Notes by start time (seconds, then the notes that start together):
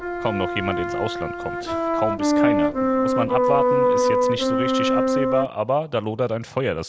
0.00 F4
1.65 E4
2.18 D4
2.73 C4
3.27 B3
4.37 C4